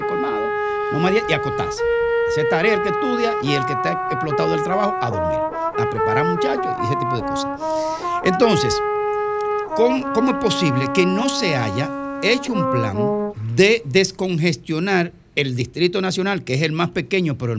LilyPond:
\new Staff \with { instrumentName = "trombone" } { \time 4/4 \tempo 4 = 144 gis'1~ | gis'16 ais'2 gis'4.~ gis'16~ | gis'16 fis'2 gis'4 fis'8.~ | fis'16 dis'4 e'8 gis'8 a'4 gis'8 fis'16~ |
fis'16 f'4 cis'4 dis'4 f'8 fis'16~ | fis'16 gis'2. dis'8. | cis'1~ | cis'2 c'4 gis4 | }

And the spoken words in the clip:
el colmado, no más y acostarse. Hacer tarea el que estudia y el que está explotado del trabajo a dormir. A preparar muchachos y ese tipo de cosas. Entonces, ¿cómo, cómo es posible que no se haya hecho un plan de descongestionar el Distrito Nacional, que es el más pequeño, pero el